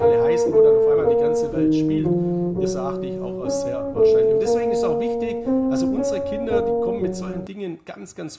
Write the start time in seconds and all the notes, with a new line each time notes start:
0.00 A#3
0.51 A3
1.03 A#3
1.53 D#3
2.04 F3
2.55 F#3
3.43 C#4
3.95 A3
4.44 A#3
5.45 C4
5.97 C#4
6.49 A#3
6.99 F#3